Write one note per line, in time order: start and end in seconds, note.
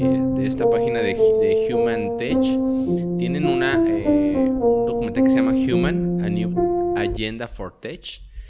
0.00 0.57 C4
0.59 1.17 A#3
1.17 1.71 A3
1.71 2.28 A#3
2.29 2.86 C4
2.86 3.43 F3
3.43 3.71 F4
3.71 4.00 E4
4.04 4.33 D4
4.34 4.59 C4
4.59 5.15 A#3
5.15 5.70 C4
5.70 6.56 F3
6.56 7.13 F4